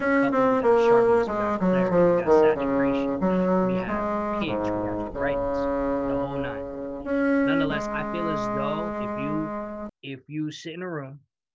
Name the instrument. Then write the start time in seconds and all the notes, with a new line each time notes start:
bassoon
0.00 C#4
0.31 C4
0.62 A#3
1.26 G#3
1.60 F#3
1.89 F3
2.25 D#3
2.54 C#3
3.20 F#3
3.87 G#3
4.45 G#2
5.13 C#3
7.04 C#4
7.69 G#3